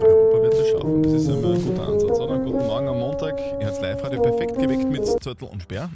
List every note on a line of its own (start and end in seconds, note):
0.00 0.81 A3
0.83 1.24 D#3
1.24 1.43 C#3
1.43 1.64 F3
1.66 1.85 F#3
1.85 2.06 G#3
2.08 2.28 A#3
2.28 2.49 C4
2.52 4.16 C#4
4.16 4.55 A#3
4.55 4.96 C4
4.96 5.06 G#3
5.07 5.17 A#3